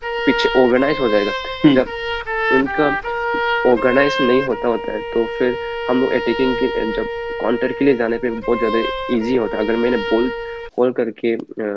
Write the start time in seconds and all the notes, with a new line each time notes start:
0.02 A#4
0.75 C5
1.86 A#4
2.25 A4
2.65 G4
3.03 A#4
3.75 C5
4.50 A#4
8.42 C5
9.19 A#4